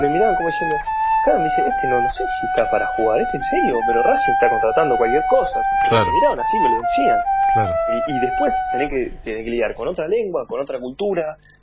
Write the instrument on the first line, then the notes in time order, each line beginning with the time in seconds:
flute
0.00 F#5
0.39 G#5
0.85 A5
1.27 F#5
1.69 G5
2.15 F#5
3.39 G5
3.72 A5
3.80 G5
4.65 F#5
5.51 G5
5.91 A#5
6.37 A5
6.81 F5
7.24 G5
7.64 E5
8.07 F#5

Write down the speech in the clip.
Me miraban como diciendo, claro, me dice, este no, no sé si está para jugar, este en serio, pero Racing está contratando cualquier cosa. Claro. Me miraban así, me lo decían. Claro. Y, y después tenés que, tenés que lidiar con otra lengua, con otra cultura,